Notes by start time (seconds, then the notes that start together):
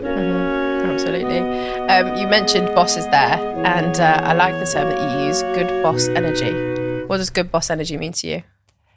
0.00 A#3 C#4 F#4 C#5
1.18 B3 D#5
2.37 G#3 G#4
3.52 E3 C#5
4.71 F#3 A#3 F#4
5.89 B2 D#4 B4